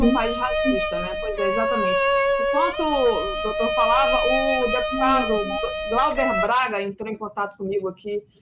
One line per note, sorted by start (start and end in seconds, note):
0.02 1.37 D#5
1.37 2.73 C#5
2.73 6.14 D#5
6.16 6.47 E5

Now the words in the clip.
um país racista, né? Pois é, exatamente. Enquanto o doutor falava, o deputado Glauber Braga entrou em contato comigo aqui